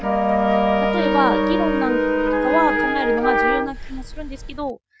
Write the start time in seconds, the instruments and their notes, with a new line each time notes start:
0.00 bassoon G3, clarinet A#3, oboe A#4, flute D#5
0.93 clarinet D#4, flute C#5
1.85 bassoon G#3, flute B4
2.31 oboe G#4
2.73 bassoon D#3, flute A#4
3.21 oboe G4